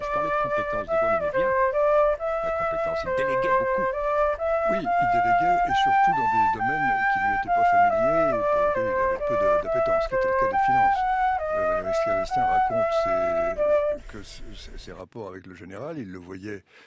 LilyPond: \new Staff \with { instrumentName = "flute" } { \time 4/4 \tempo 4 = 137 d''2 e''8. d''16 c''4 | d''4 e''2 c''4~ | c''4 d''4 e''4 f''4~ | f''4 g''4 a''4 g''4~ |
g''4 f''4 e''4 d''4 | c''4 d''4 e''4 c''4 | g''4 fis''4 dis''4 e''4 | fis''4 e''2 d''4 | }